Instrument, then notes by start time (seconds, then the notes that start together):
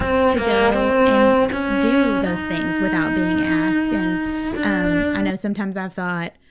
cello
0.00 C4
0.37 A#3
0.73 C4
1.52 C#4
2.24 D#4
4.56 D4